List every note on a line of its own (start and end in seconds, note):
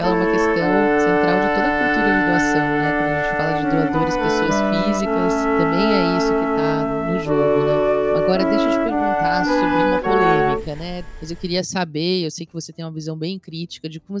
0.00 0.56 A3
0.00 0.58 E4
0.00 3.91 A4
0.00 0.58 C#5
0.57 2.79 D3
0.57 5.02 D4
0.57 4.48 F#5
2.81 3.62 D4
3.62 3.90 C#4
3.92 4.18 B3
3.92 5.02 B4
4.18 4.46 A3
4.46 5.02 G3
4.46 7.26 E5
5.02 7.23 A3
5.02 7.24 C#4
5.02 9.46 A4
7.23 8.31 D3
7.23 8.34 F#4
7.23 8.33 D5
8.31 8.87 C#4
8.31 8.90 E4
8.31 8.88 E5
8.88 9.45 D4
8.88 10.01 D4
8.88 9.44 F#5
9.45 10.01 B3
9.45 10.01 B4
9.45 10.01 G#5
10.01 10.58 A3
10.01 10.56 F#4
10.01 10.58 C#5
10.01 10.58 F#5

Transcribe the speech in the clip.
ela é uma questão central de toda a cultura de doação, né? Quando a gente fala de doadores, pessoas físicas, também é isso que está no jogo, né? Agora, deixa eu te perguntar sobre uma polêmica, né? Mas eu queria saber, eu sei que você tem uma visão bem crítica de como